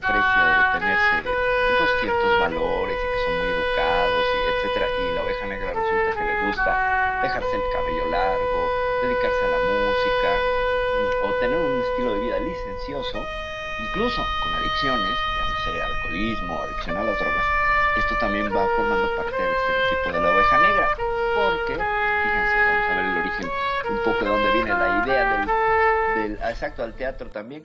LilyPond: \new Staff \with { instrumentName = "oboe" } { \time 4/4 \tempo 4 = 73 fis'4 gis'8 b'4 ais'8 b'4~ | b'2. a'8 gis'8 | fis'4 b'2.~ | b'1 |
dis''1~ | dis''8 d''2 ais'4 c''8~ | c''8 d''4 ais'4 gis'4.~ | gis'8 cis''8 ais'8 c''8 f'8 g'8 a'4 | }